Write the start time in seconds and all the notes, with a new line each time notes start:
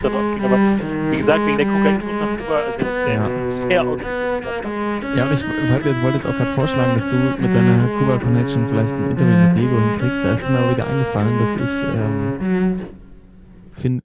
0.02 G#3
0.39 G3
0.81 D#3
1.20 G#3
1.59 G3
2.00 G#3
2.39 A#3
2.82 B3
3.18 B2
4.02 B3
4.43 A#3
4.63 G#3
5.01 C#4
5.40 D#4
5.81 E4
6.22 C#4
6.60 C4
6.99 C#4
7.39 F#3
7.79 G#3
8.23 C#3
9.16 F3
9.60 G#3
9.99 C#4
10.41 C4
10.78 A#3
11.21 G#3
11.58 C#4
11.99 C#3
12.39 F#3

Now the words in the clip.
da so abging. Aber wie gesagt, wegen der Kokainsucht nach Kuba, also sehr, Ja. sehr ausgetüfteter Plan. Ja, und ich wollte jetzt, wollte jetzt auch gerade vorschlagen, dass du mit deiner Kuba Connection vielleicht ein Interview mit Diego hinkriegst. Da ist mir aber wieder eingefallen, dass ich ähm, find,